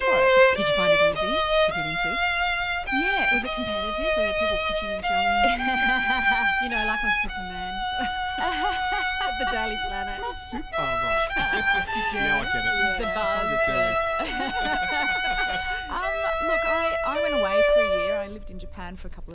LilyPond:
\new Staff \with { instrumentName = "violin" } { \time 4/4 \tempo 4 = 105 c''4 d''4 dis''4 f''4~ | f''4 g''4 dis''2~ | dis''8. f''4 g''2 gis''16~ | gis''8. fis''2.~ fis''16~ |
fis''2~ fis''8. e''4 g''16~ | g''8. a''8 g''8 fis''4 e''4~ e''16~ | e''4 fis''2. | e''2 d''2 | }